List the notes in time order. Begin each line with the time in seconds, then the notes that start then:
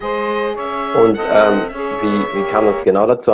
0.00 G#3 G#4 C5 D#5
0.54 C#4 C#5 E5
1.13 C4 A4 D#5 F#5
1.68 C#4 C#5 E5
1.74 G#4
2.01 B3
2.30 A#3 G4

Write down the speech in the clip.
Und ähm, wie, wie kam das genau dazu?